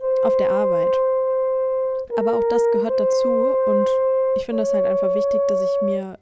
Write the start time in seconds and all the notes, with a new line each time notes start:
0.00 C5
2.10 A#4
2.86 C5
4.49 C#5